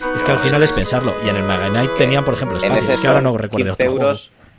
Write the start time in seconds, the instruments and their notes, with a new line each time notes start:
0.00 bassoon B3, clarinet D#4, oboe F#4, flute B4
0.40 bassoon A#3, flute C#5
0.80 bassoon G#3, clarinet G#4, oboe B4, flute D#5
1.22 bassoon F#3
1.63 bassoon E3, flute C#5
2.43 bassoon F#3, clarinet F#4, oboe A#4
2.84 clarinet E4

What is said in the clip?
es que al final es, pensarlo. Y en el Mega Knight tenían, por ejemplo, espacio. Es que ahora no recuerdo 15 euros,